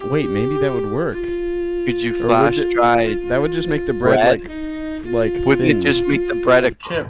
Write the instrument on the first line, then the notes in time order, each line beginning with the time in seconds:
viola
0.00 G4
1.12 F4
4.47 D#4
5.05 F4